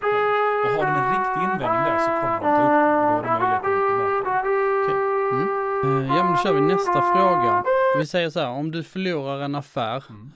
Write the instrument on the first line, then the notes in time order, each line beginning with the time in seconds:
trombone
0.01 G#4
0.80 F#4
1.64 E4
2.42 D4
3.23 E4
3.40 F#4
3.63 G4
4.24 F#4
4.44 G4
6.08 F4
6.45 G4
6.85 F4
7.65 C5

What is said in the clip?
Eller? Och har de en riktig invändning där så kommer de ta upp den och då har du möjligheten att bemöta den. Okej. Mm. Eh, Ja men då kör vi nästa fråga. Vi säger så här, om du förlorar en affär, Mm.